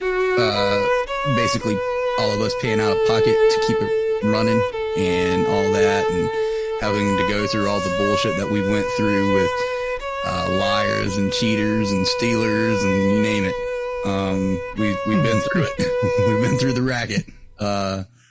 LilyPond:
\new Staff \with { instrumentName = "violin" } { \time 4/4 \tempo 4 = 114 fis'4 b'4 cis''4 b'4~ | b'4 a'2. | b'4 a'2.~ | a'4 b'4 cis''2 |
b'2. cis''4~ | cis''4 b'2.~ | b'1 | cis''2 b'2 | }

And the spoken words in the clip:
uh, basically all of us paying out of pocket to keep it running and all that and having to go through all the bullshit that we went through with, uh, liars and cheaters and stealers and you name it. Um, we've, we've been through it. we've been through the racket. Uh,